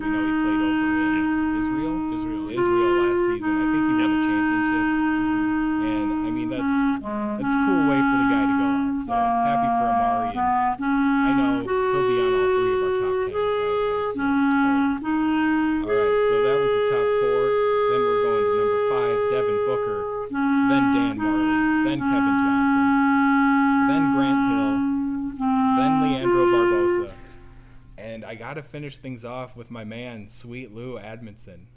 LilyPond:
\new Staff \with { instrumentName = "clarinet" } { \time 4/4 \tempo 4 = 71 dis'2. f'4 | dis'2.~ dis'8. cis'16~ | cis'16 gis8 cis'2 ais4~ ais16~ | ais16 b8 cis'4 fis'2 gis'16~ |
gis'8. cis'4 dis'4 gis'4~ gis'16~ | gis'1 | cis'4 dis'4 cis'2~ | cis'2 c'4 f'4 | }